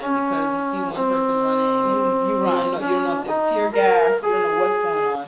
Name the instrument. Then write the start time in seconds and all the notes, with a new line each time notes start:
trombone
0.00 C#4
0.95 C4
2.79 C#4
3.28 D#4
3.72 A#4
4.23 G#4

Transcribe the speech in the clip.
And because you see one person running, You- and you don't run. know you don't know if there's tear gas, you don't know what's going on.